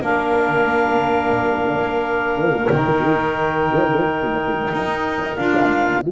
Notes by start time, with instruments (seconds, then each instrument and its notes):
0.00 double bass A#3, saxophone D4, clarinet A#4 F5
2.69 double bass D#3, saxophone D#4, clarinet G5
4.73 double bass D#4
5.36 double bass D4, saxophone F4, clarinet F5